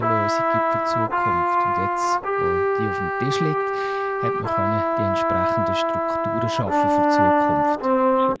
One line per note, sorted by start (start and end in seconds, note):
0.02 1.11 E4
1.11 2.22 F4
2.24 4.44 G4
4.44 6.67 E4
6.68 7.79 D4
7.80 8.36 C4